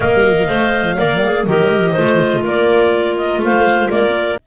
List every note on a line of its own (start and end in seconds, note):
0.00 0.48 A#3
0.00 0.48 A#4
0.00 0.96 D#5
0.00 1.45 F5
0.48 0.97 A3
0.48 0.97 C5
0.97 1.46 A#3
0.97 1.22 A#4
0.97 1.46 D5
1.24 1.47 G#4
1.47 1.95 D#3
1.47 1.96 G4
1.47 1.91 A#4
1.47 2.45 D#5
1.91 2.44 A3
1.91 4.38 F4
1.91 2.39 C5
2.42 3.39 A#3
2.42 3.40 A#4
2.42 3.17 D5
3.17 3.41 D#5
3.39 3.87 A3
3.39 3.91 C5
3.39 3.89 F5
3.89 4.38 A#3
3.89 4.38 A#4
3.89 4.38 D5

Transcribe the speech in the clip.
böyle bir Allah'a imanın yerleşmesi. Bunun peşinden